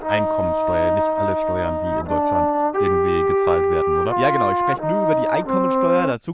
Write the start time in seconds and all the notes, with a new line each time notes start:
0.00 D#4
2.05 D4
2.73 G4
4.09 F4
4.78 D#4
5.45 C4